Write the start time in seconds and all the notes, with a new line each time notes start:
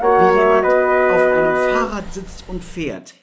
0.00 A#3 F#4 C#5 F#5
0.35 E5
0.61 B3 B4 D#5